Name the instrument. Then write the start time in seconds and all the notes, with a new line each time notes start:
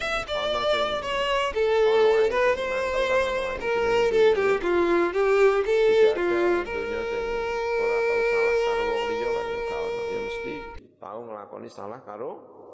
violin
0.00 E5
0.27 D5
1.01 C#5
1.54 A4
2.30 B4
2.55 C5
3.60 A#4
4.11 A4
4.34 G4
4.62 F4
5.13 G4
5.65 A4
6.16 F4
6.65 A#4